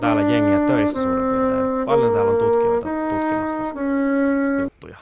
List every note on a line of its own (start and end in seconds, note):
0.00 0.93 D4
0.93 1.87 C4
1.87 2.81 A#3
2.84 3.74 D#4
3.74 4.67 C#4